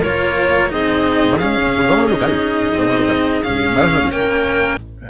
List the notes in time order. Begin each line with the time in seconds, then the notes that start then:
0.00 A#3 F4 A#4 C#5
0.68 C4 D#4 G#4 D#5
1.37 C#4 F5
2.07 D#4 D#5
2.73 C4
3.43 C#4 F5
4.11 A#3 A#4 G5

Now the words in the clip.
Vamos, volvamos a lo local, weón. Volvamos a lo local. Malas noticias.